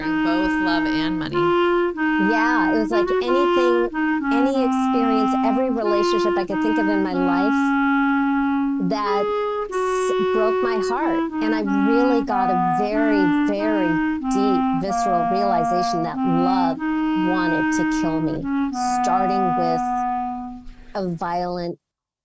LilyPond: \new Staff \with { instrumentName = "clarinet" } { \time 4/4 \tempo 4 = 93 dis'2 f'4 dis'4~ | dis'8 f'16 fis'16 f'4 dis'8 cis'8 c'4~ | c'4 f'4 dis'4 cis'4~ | cis'2 gis'4 fis'4~ |
fis'4 e'8 dis'8 cis'4 b4 | d'4 dis'4 c'4 ais4~ | ais4 c'4 dis'2~ | dis'8 cis'8 b2. | }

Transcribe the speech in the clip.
in both love and money. Yeah, it was like anything, any experience, every relationship I could think of in my life that s- broke my heart. And I really got a very, very deep, visceral realization that love wanted to kill me, starting with a violent,